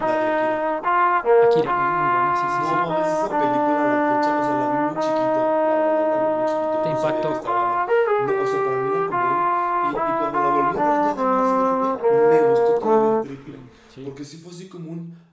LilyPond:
\new Staff \with { instrumentName = "trombone" } { \time 4/4 \tempo 4 = 145 dis'2 f'4 ais4 | f'2. dis'4 | d'1 | dis'1~ |
dis'2 f'4 ais'8 gis'8 | g'2 f'2 | e'4 f'4 d'4 c'4~ | c'4 ais2 a4 | }